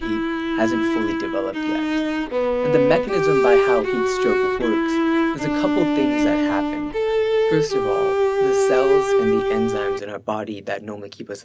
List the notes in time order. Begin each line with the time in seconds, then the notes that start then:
0.00 E4
1.53 D#4
2.30 B3
3.07 G4
3.84 F#4
4.62 E4
5.38 D4
6.92 A4
7.69 G4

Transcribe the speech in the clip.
heat hasn't fully developed yet. And the mechanism by how heat stroke works, there's a couple things that happen. First of all, the cells and the enzymes in our body that normally keep us